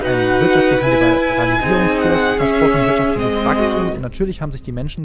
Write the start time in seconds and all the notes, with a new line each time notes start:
0.00 D#4 F#4 B4 F#5
0.80 E4 G#5
1.59 C4 D#4 G#4
1.99 F#5
2.37 C#4 E5
3.14 G#3 C4 D#5
3.57 F#4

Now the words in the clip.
einen wirtschaftlichen Liberalisierungskurs versprochen, wirtschaftliches Wachstum und natürlich haben sich die Menschen